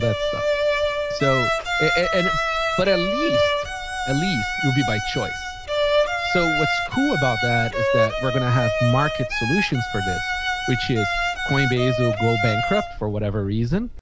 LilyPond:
\new Staff \with { instrumentName = "violin" } { \time 4/4 \tempo 4 = 148 d''2. e''4 | f''4 e''2 d''4~ | d''4 fis''2.~ | fis''2 d''4 f''4~ |
f''4 fis''2 cis''4 | dis''2. gis''4 | fis''2. f''4 | fis''4 dis''4 f''2 | }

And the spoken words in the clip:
that stuff. So and but at least at least it will be by choice. So what's cool about that is that we're going to have market solutions for this, which is Coinbase will go bankrupt for whatever reason,